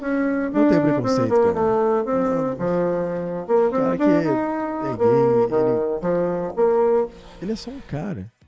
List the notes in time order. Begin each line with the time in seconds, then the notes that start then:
0.00 C#4
0.52 D4
1.02 C4
1.28 A#3
1.53 A3
2.04 C4
2.59 F3
3.47 A#3
3.70 C4
3.98 D4
4.23 D#4
4.98 A#3
5.49 D#3
6.01 F3
6.56 A#3